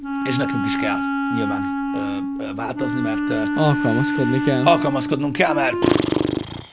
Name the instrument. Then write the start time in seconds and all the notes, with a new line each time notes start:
clarinet
0.00 C#4
2.73 D4
5.43 E4
5.68 F4